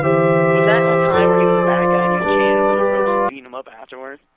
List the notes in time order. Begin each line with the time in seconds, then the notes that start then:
0.00 E3 G4 C5 E5
1.12 F3 A4 D5
1.65 F4
2.22 G3 D4 B4
2.77 G4
3.05 F4